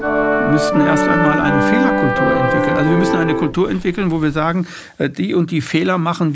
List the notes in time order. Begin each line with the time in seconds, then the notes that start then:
0.00 D3 A3 F#4 D5
0.70 F#3 D4 A4
1.41 G3 G4 B4
2.13 E3 C4 C5
2.49 D4
2.81 C3 E4 A4